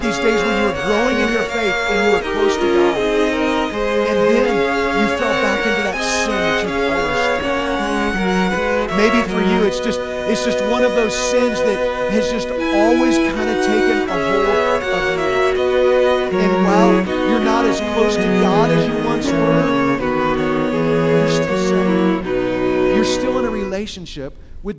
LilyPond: <<
  \new Staff \with { instrumentName = "violin" } { \time 4/4 \tempo 4 = 81 f''4 fis''4 f''4 dis''4~ | dis''2 f''4 fis''4 | gis''8 fis''8 f''4 fis''2 | e''8 dis''2.~ dis''8~ |
dis''4 gis''4 fis''4 e''4 | fis''8 e''8 dis''4 cis''4 dis''4~ | dis''2 cis''4 b'8 cis''8~ | cis''2 b'2 | }
  \new Staff \with { instrumentName = "violin" } { \time 4/4 cis''2. ais'4 | gis'8 ais'8 c''4 cis''2 | dis''4 cis''2 ais'8 b'8 | cis''8 ais'8 b'2.~ |
b'2. cis''4~ | cis''4 b'4 ais'8 gis'8 fis'4 | gis'2 cis'4 fis'4 | gis'4 fis'8 e'8 dis'2 | }
  \new Staff \with { instrumentName = "viola" } { \time 4/4 gis'4 ais'4. gis'8 g'8 f'8 | dis'4 gis'2 ais'4 | gis'2 cis'4 fis'4~ | fis'1~ |
fis'4 e'4 fis'4 gis'4 | fis'2~ fis'8 e'8 dis'8 cis'8 | b2 ais4 b4~ | b4 ais4 fis2 | }
  \new Staff \with { instrumentName = "cello" } { \time 4/4 cis'8 c'8 ais8 gis16 a16 ais4 dis'8 cis'8 | c'4 gis4 cis'4 c'8 ais8 | c'4 cis'8 b8 ais8 gis8 fis8 gis8 | ais8 fis8 b2.~ |
b4 e'4 dis'4 cis'8 b8 | ais4 b4 fis4 b8 ais8 | gis8 fis8 e8 dis8 e8 cis8 dis4 | e4 fis4 b,2 | }
>>